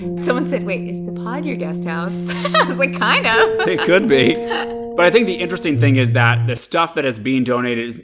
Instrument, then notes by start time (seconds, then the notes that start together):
tuba
0.00 F3
3.31 A3
4.09 A#3
5.73 A#2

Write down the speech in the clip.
Someone said, wait, is the pod your guest house? I was like, kind of. It could be. But I think the interesting thing is that the stuff that is being donated is